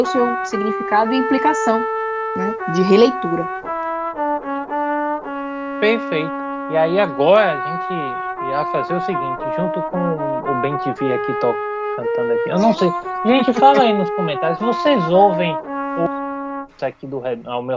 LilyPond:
\new Staff \with { instrumentName = "trombone" } { \time 4/4 \tempo 4 = 115 fis'4 g'4 a'2~ | a'4 fis'2 e'4 | d'8 cis'8 d'4 cis'2~ | cis'2 fis'2 |
f'4 fis'8 f'8 dis'4 cis'8 dis'8 | f'8 fis'8 gis'2 ais'4 | dis'8 f'8 fis'4 gis'4. fis'8 | f'4 dis'4 cis'2 | }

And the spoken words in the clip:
o seu significado e implicação né, de releitura. Perfeito. E aí agora a gente ia fazer o seguinte, junto com o Ben TV aqui tô cantando aqui. Eu não sei, Gente, fala aí nos comentários. Vocês ouvem aqui do, ao meu